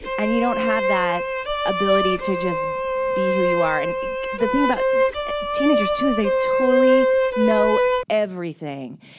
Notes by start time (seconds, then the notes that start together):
0.04 C5
1.45 D5
2.20 C5
4.38 B4
4.75 C5
5.14 D5
6.23 C5
7.32 B4